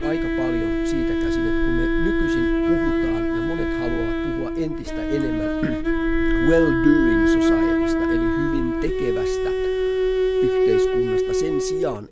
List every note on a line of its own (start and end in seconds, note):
0.00 4.83 E4
4.86 5.83 D#4
5.83 8.87 E4
8.87 11.92 F#4